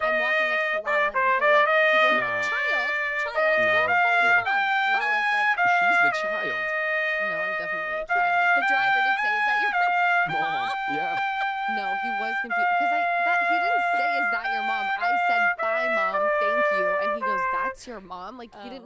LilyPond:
\new Staff \with { instrumentName = "trumpet" } { \time 4/4 \tempo 4 = 108 dis''4. d''8 c''8 d''8 dis''4 | d''2 dis''4 f''4 | g''4 gis''4 f''4 dis''4~ | dis''2~ dis''8 f''4 g''8~ |
g''8 gis''4 f''4 g''4.~ | g''2~ g''8 f''4.~ | f''2 g''4 f''4 | e''4 d''2 c''4 | }